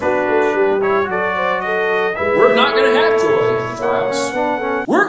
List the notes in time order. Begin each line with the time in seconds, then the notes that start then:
0.00 B3 D4 F#4 B4
0.27 A3
0.53 G3 G4
0.81 E4 C#5
1.04 F#3 F#4 A4 D5
1.35 C5
1.61 A4 D#5
2.15 G#3 E4 B4 E5
2.69 A3 A4 C#5
3.76 A#3 C#5 F#5
4.08 C#4
4.32 B3 D4 B4
4.57 C#4 A4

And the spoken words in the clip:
go. We're not going to have joy in the trials. We're